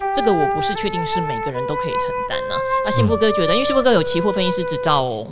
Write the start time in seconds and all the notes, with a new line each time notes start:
0.00 G4
0.74 A4
1.52 B4
2.30 C5
3.08 D5
3.87 B4